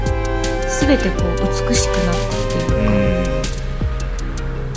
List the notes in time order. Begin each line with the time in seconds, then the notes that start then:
0.00 E4 G4 C5 G5
0.57 F4
1.14 G4 B4 D5
2.29 C4 C5 D#5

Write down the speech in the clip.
全てこう美しくなったっていうか、